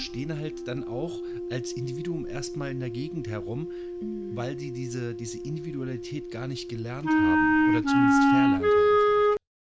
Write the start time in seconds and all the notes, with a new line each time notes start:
0.00 F4
7.02 D#4
7.82 C#4
8.60 G#4